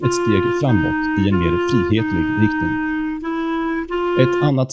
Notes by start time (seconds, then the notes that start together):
0.00 F4
0.65 D#4
1.29 F4
1.94 D#4
3.20 E4
3.88 F4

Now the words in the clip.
ett steg framåt i en mer frihetlig riktning. Ett annat